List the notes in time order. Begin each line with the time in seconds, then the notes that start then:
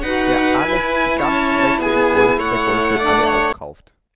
0.00 D#4 F#4 B4 F#5
0.59 E4 G#5
1.18 C#4 C#5 A5
1.78 B3 G#4 G#5
2.37 A3 C#5 F#5
2.98 D4 D5
3.25 C#5